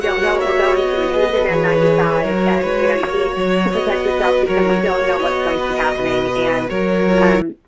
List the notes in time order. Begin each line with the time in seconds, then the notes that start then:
0.00 A#3 F#4 C#5 F#5
0.40 E5
0.75 B3 D#5
1.12 G#4 B4
1.31 A4
1.48 E3 G#4 C#5
2.23 F#3 F#4 A#4
2.61 G#3 B4
2.96 A#3 C#5
3.36 F#3
3.72 B3 D#5
4.10 B4
4.45 F#3 A#4 C#5
4.83 A#3 C#5
5.19 B3 D#5
5.58 B4
5.76 A#4
5.95 B2 B4
6.69 F#3 A#4 C#5
7.07 F4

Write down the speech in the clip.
don't know what we're going to, and you need an N95, and you know, you need to protect yourself because we don't know what's going to be happening. And um,